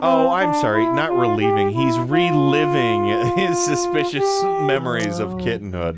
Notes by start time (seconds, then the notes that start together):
0.00 C4
0.37 D4
0.69 E4
1.04 F4
1.38 G4
1.71 E4
2.06 F4
4.13 G4